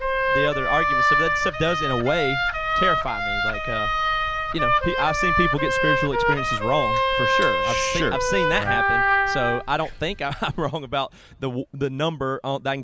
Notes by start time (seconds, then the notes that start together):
0.00 C5
0.51 D5
1.52 D#5
2.05 F5
2.53 D#5
3.07 F5
3.52 D#5
4.58 D5
4.81 C5
5.05 D5
5.57 C5
6.12 A#4
6.36 D#5
6.60 C5
8.12 B4
8.65 G4